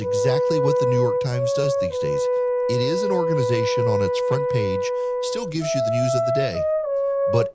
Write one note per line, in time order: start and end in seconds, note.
0.00 1.28 B4
1.30 1.90 C#5
1.90 5.57 B4
5.60 6.53 E5
6.53 6.84 D#5
6.84 7.48 C#5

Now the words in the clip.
exactly what the New York Times does these days. It is an organization on its front page, still gives you the news of the day but